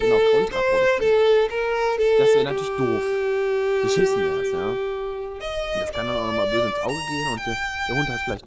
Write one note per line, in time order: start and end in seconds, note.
0.00 0.48 A4
0.51 0.99 C5
0.99 1.48 A4
1.50 1.98 A#4
1.98 2.47 A4
2.48 5.40 G4
5.40 5.89 D#5
5.93 6.88 D5
6.88 7.37 A#5
7.37 8.35 G5